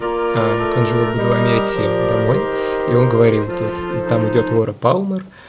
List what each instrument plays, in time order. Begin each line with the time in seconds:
0.00 bassoon A#3, clarinet F4, oboe A#4, flute D5
0.57 bassoon A3
1.14 bassoon G3, clarinet G4, flute D#5
1.73 bassoon F3, flute D5
2.30 bassoon D#3, flute C5
3.46 bassoon F3, clarinet F4, oboe A4
4.02 clarinet D#4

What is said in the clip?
а, к Анджело Бадаламетти домой, и он говорил, вот, вот там идет Лора Палмер